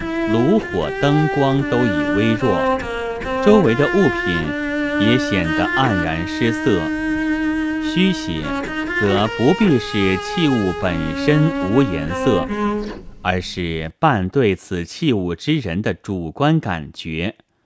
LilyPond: \new Staff \with { instrumentName = "cello" } { \time 4/4 \tempo 4 = 149 e'4. f'8 g'2 | d'2 c'4 ais4 | c'4 f'2 d'4~ | d'4. dis'8 f'8 d'8 dis'4~ |
dis'1~ | dis'4 cis'8 dis'8 f'8 fis'16 gis'16 ais'4 | gis'2. cis'4~ | cis'2 c'4 gis4 | }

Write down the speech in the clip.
炉火灯光都已微弱，周围的物品也显得黯然失色。虚写。则不必是器物本身无颜色，而是伴对此器物之人的主观感觉，